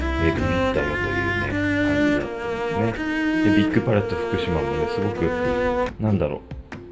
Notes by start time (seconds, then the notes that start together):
0.00 E4
0.39 C4
0.75 F4
1.50 D4
2.21 A#3
2.96 D#4
3.73 A#3
5.16 B3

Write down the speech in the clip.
えビビったよというね感じだったんですね。でビッグパレット福島もねすごくなんだろう